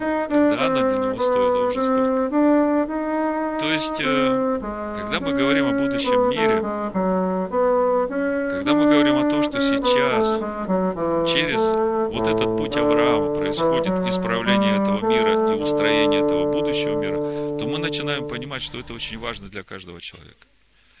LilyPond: \new Staff \with { instrumentName = "bassoon" } { \time 4/4 \tempo 4 = 104 dis'8 d'8 c'4 b4 c'4 | d'4 dis'2 c'4 | gis4 cis'4. b8 a8 gis8 | fis4 b4 cis'4 d'4~ |
d'8 cis'8 b8 a8 gis8 fis8 e4 | a4 a,4 d4. e8 | fis4 g4 a4 d4~ | d1 | }